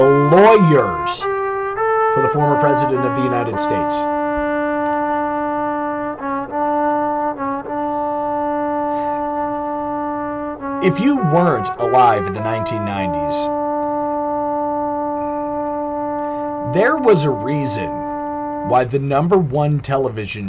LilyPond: \new Staff \with { instrumentName = "trombone" } { \time 4/4 \tempo 4 = 102 f'2 g'4 a'4 | d'4 cis'4 d'2~ | d'2~ d'8 cis'8 d'4~ | d'8 cis'8 d'2.~ |
d'2 cis'4 fis'4 | g'4 e'4 d'2~ | d'1~ | d'1 | }